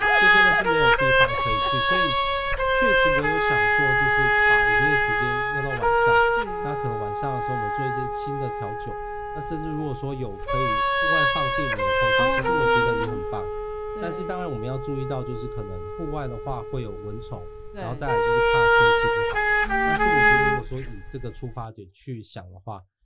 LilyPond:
\new Staff \with { instrumentName = "oboe" } { \time 4/4 \tempo 4 = 93 gis'4 ais'8 c''8 cis''2 | c''4 gis'2.~ | gis'4 ais'4 gis'2~ | gis'1~ |
gis'16 cis''2 c''4 ais'8.~ | ais'16 gis'2.~ gis'8.~ | gis'1 | ais'2 gis'8 g'8 gis'4 | }